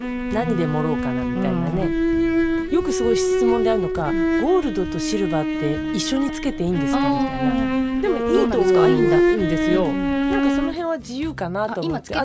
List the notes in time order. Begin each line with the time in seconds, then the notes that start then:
0.00 B3
1.80 E4
2.68 F#4
4.05 E4
4.46 D#4
6.74 C#4
7.14 C4
8.05 A#3
8.52 F#4
8.96 F4
9.37 D#4
9.82 C#4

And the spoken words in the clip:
何で盛ろうかなみたいなね、よくすごい質問であるのか、ゴールドとシルバーって一緒につけていいんですかみたいな。でもいいと思うんですよ。うんうん、なんかその辺は自由かなと思って。